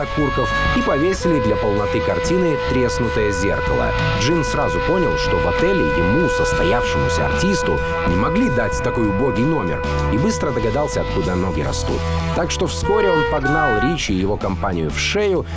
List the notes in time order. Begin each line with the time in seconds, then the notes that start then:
0.00 C#5
1.20 B4
12.82 A#4
13.41 F#4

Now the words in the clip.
окурков и повесили для полноты картины треснутое зеркало. Джин сразу понял, что в отеле ему, состоявшемуся артисту, не могли дать такой убогий номер, и быстро догадался, откуда ноги растут. Так что вскоре он погнал Ричи и его компанию в шею,